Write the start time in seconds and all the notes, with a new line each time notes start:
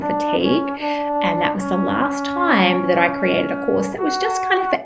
0.00 D4
0.40 C#4
0.80 D4
1.57 C#4
3.97 F#4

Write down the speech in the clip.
Fatigue. And that was the last time that I created a course that was just kind of for